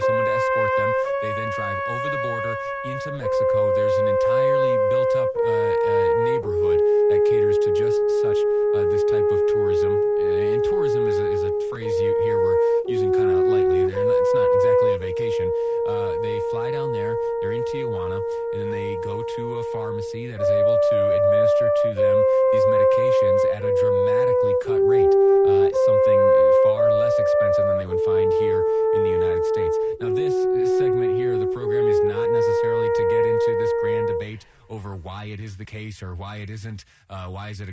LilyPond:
\new Staff \with { instrumentName = "horn" } { \time 4/4 \tempo 4 = 56 c''4 cis''2 c''4~ | c''4 ais'4 gis'2~ | gis'2. ais'4 | fis'4 b'4 ais'2~ |
ais'2. d''4~ | d''8 c''4. b'4 g'4 | c''4 d''4 a'2 | fis'4. gis'8 ais'2 | }